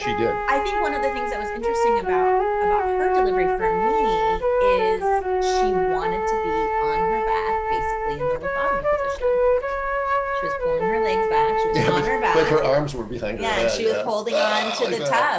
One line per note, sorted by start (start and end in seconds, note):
0.00 1.60 G#4
1.61 2.01 A#4
2.01 2.40 F#4
2.40 2.79 G#4
2.79 3.59 F#4
3.59 4.39 A4
4.40 4.78 B4
4.78 4.98 A4
5.00 5.20 G4
5.21 6.01 F#4
6.01 8.18 A4
8.18 8.38 B4
8.42 8.82 C#5
8.82 8.97 D5
8.97 9.17 C#5
9.20 9.60 B4
9.61 10.59 C#5
10.59 10.79 B4
10.79 12.79 A4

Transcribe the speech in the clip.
she did. I think one of the things that was interesting about about her delivery for me is she wanted to be on her back, basically in the lithotomy position. She was pulling her legs back. She was Yeah, on but, her back. but her arms were behind her Yeah, and head. she was holding on to the that.